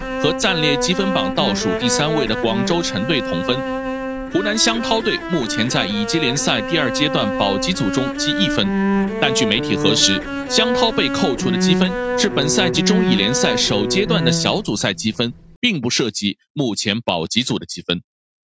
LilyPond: \new Staff \with { instrumentName = "cello" } { \time 4/4 \tempo 4 = 132 c'4 b4 c'4 g8 a8 | b8 a8 b8 g8 c'2~ | c'4. d'8 e'8 c'8 f'8 e'8 | d'8 c'8 ais4 c'2~ |
c'4 cis'4 d'4 g4 | a4 d4 d'8 cis'8 b4 | cis'4 fis4 b4 b,4 | fis4 b4 b,4 e4 | }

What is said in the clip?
和暂列积分榜倒数第三位的广州城队同分。湖南湘涛队目前在乙级联赛第二阶段保级组中积一分，但据媒体核实，湘涛被扣除的积分是本赛季中乙联赛首阶段的小组赛积分，并不涉及目前保级组的积分。